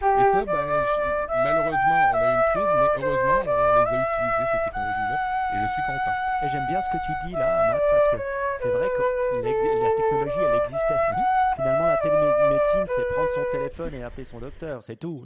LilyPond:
\new Staff \with { instrumentName = "flute" } { \time 4/4 \tempo 4 = 140 g'4 d''2 e''4 | g''4 e''4 d''4 c''4 | d''4 e''2 fis''4~ | fis''1~ |
fis''4 e''4 d''4 cis''4 | b'2 a'2 | d''4 e''4 fis''4 e''4 | d''2 b'2 | }